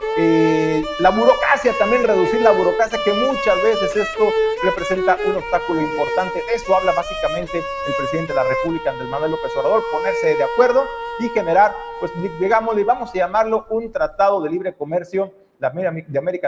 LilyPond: \new Staff \with { instrumentName = "violin" } { \time 4/4 \tempo 4 = 145 a'2 d''2 | cis''4 a'2 d''4 | cis''4 d''8 e''8 a'4 b'8 cis''8 | fis'8 gis'8 ais'2. |
cis''4 dis''4 cis''2 | c''4 ais'2.~ | ais'1~ | ais'1 | }